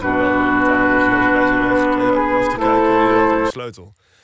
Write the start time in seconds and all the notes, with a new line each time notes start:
0.00 B2 D4 F#4 B4
1.67 B3
2.13 G#4
2.56 A3 E4 A4 C5